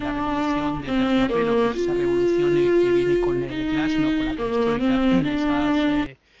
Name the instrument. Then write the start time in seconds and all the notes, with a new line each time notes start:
viola
0.00 D4
0.87 C4
1.29 A#3
1.74 F4
3.49 D#4
4.38 A#3
4.79 C4
5.24 D4